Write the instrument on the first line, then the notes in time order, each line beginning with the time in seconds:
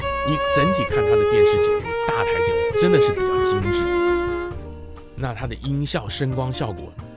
violin
0.00 C#5
0.90 G#4
1.83 A#4
2.72 G#4
3.17 F#4
3.63 F4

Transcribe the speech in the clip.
你整体看它的电视节目、大台节目真的是比较精致。那它的音效、声光效果、